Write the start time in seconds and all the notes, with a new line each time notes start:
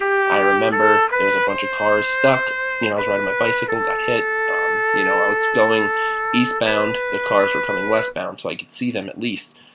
0.00 G4
0.71 A4
1.11 B4
1.48 C5
2.97 B4
3.68 A4
6.65 B4